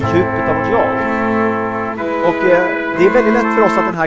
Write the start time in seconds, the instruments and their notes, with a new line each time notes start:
0.00 double bass A2, saxophone C4, trumpet E4 A4
0.99 double bass A3
1.95 double bass G#3, saxophone E4, trumpet B4
2.95 double bass A3, trumpet C5
3.43 trumpet A4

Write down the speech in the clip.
djupet av vårt jag. Och eh, det är väldigt lätt för oss att den här